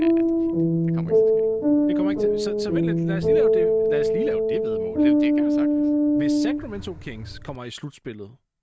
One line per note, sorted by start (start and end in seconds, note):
0.00 0.52 E4
0.52 1.06 E3
1.09 1.62 A3
1.62 2.15 D4
2.16 2.68 G#3
2.68 3.22 E3
3.22 4.95 A3
4.95 6.56 D4